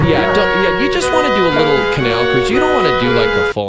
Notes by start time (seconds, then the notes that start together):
0.00 F#3 F#4 A#4 C#5
0.99 B3 B4 D#5
1.50 A#3 G#4 F5
1.76 G#3
1.97 A#3 F#4 C#5 F#5
2.53 B3 B4 D#5
3.00 A#3 G#4 F5
3.27 G#3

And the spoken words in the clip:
yeah, Yeah. don't. Yeah, you just want to do a little canal cruise. You don't want to do like the full